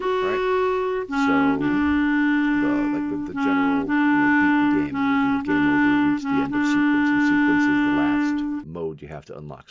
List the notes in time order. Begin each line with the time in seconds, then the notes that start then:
0.00 F#4
1.08 C#4
1.58 D4
3.33 C#4
3.85 D4
4.90 C#4
5.44 D4
6.21 C#4
6.49 D4